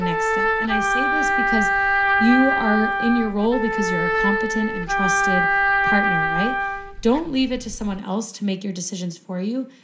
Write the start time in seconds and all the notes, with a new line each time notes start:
0.00 A4
0.68 G4
3.51 A4
4.86 G4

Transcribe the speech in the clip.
next step. And I say this because you are in your role because you're a competent and trusted partner, right? Don't leave it to someone else to make your decisions for you.